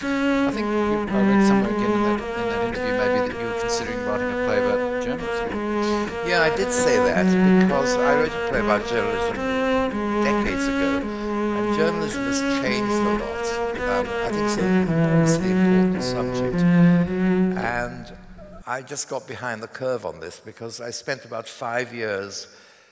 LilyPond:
\new Staff \with { instrumentName = "cello" } { \time 4/4 \tempo 4 = 109 cis'4 gis4 g4 gis4 | ais4 b4 ais4 b4~ | b4. ais8 gis4 ais4 | b4 fis4 b4 ais8 gis8 |
ais4 c'4 gis4 cis'4 | gis2 cis'4 gis4 | ais4 b8 ais8 gis8 fis8 e4 | fis4 b,4 f4 fis4 | }